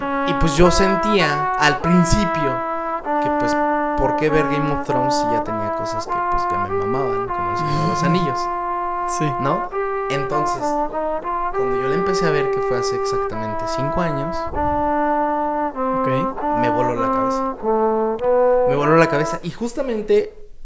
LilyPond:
\new Staff \with { instrumentName = "trombone" } { \time 4/4 \tempo 4 = 99 cis'4 e'4 fis'4 e'4~ | e'4 d'2 cis'4 | d'4 e'4 f'4 g'4 | f'1 |
g'4 f'8 d'8 dis'8 f'8 g'4~ | g'2 e'2 | d'2 c'4 d'4 | c'4 a4 b4 e'4 | }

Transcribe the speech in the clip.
Y pues yo sentía al principio que pues, ¿por qué ver Game of Thrones si ya tenía cosas que pues ya me mamaban, como El Señor de los Anillos, Sí. ¿no? Entonces, cuando yo la empecé a ver, que fue hace exactamente cinco años, Ok. me voló la cabeza. Me voló la cabeza. Y justamente